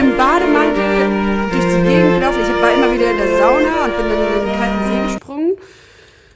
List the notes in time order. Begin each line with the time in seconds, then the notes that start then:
0.00 A#3 D4 F4 A#4
0.37 A3
0.73 G3 G4
1.11 A#4
1.48 F3 F4 C5
1.83 A4
2.21 A#3 A#4 D5
2.96 A3 C5
3.71 A#3 A#4 D5
4.05 A3
4.44 G3 A#3 D#5
4.82 C4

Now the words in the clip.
im Bademantel durch die Gegend gelaufen. Ich war immer wieder in der Sauna und bin dann in den kalten See gesprungen.